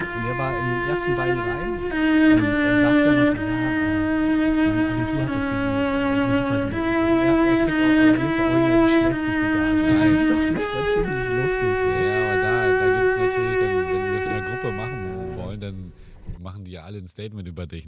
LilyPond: \new Staff \with { instrumentName = "cello" } { \time 4/4 \tempo 4 = 125 f'1 | dis'4 d'2 dis'4~ | dis'2. cis'4~ | cis'2 e'2 |
dis'4 e'2 dis'4~ | dis'2 gis'4 fis'4~ | fis'1~ | fis'1 | }